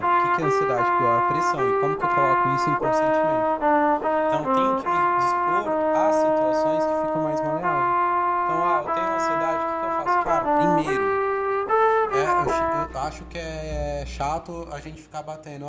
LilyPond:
\new Staff \with { instrumentName = "trombone" } { \time 4/4 \tempo 4 = 149 f'4 g'4 f'2 | g'4 f'2 dis'4~ | dis'4 d'4 dis'4 c'4 | f'2 dis'2~ |
dis'2. f'4~ | f'2 e'2~ | e'4 f'8 e'8 d'4 g'4~ | g'4 a'4 g'8 f'8 e'4 | }